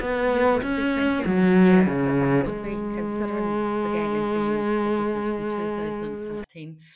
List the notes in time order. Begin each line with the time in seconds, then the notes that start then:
0.00 B3
0.62 C#4
1.26 F#3
1.86 C#3
2.45 G#3